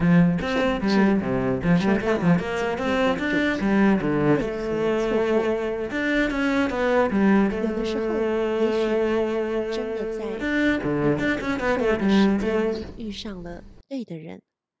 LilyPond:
\new Staff \with { instrumentName = "cello" } { \time 4/4 \tempo 4 = 150 f4 c'4 g4 c4 | f8 g8 a8 f8 ais4 c'4 | d'4 g4 d4 a4~ | a2~ a8. d'4 cis'16~ |
cis'8. b4 g4 a4~ a16~ | a1~ | a2 d'4 d4 | d'8 cis'8 b8 a8 g4 a4 | }